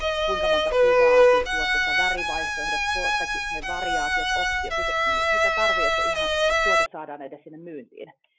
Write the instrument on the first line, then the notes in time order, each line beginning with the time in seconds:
violin
0.00 D#5
0.71 B4
1.45 F#5
2.17 G#5
3.62 F#5
4.70 E5
6.15 D#5
6.50 E5